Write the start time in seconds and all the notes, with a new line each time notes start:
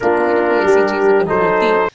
0.00 A#3 D4 F4 A#4
0.63 G3 G4
1.26 F#3 D#4 A4 C5